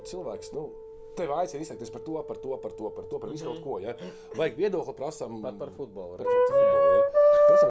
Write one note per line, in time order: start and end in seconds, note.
0.00 6.23 A4
6.23 6.50 B4
6.50 7.09 C#5
7.13 7.70 D5